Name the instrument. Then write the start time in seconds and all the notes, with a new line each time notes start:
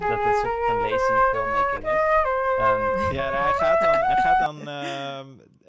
flute
0.00 G#4
0.44 A#4
0.90 C5
1.33 C#5
1.83 D#5
2.24 C5
3.16 C#5
3.58 E5
4.02 F#5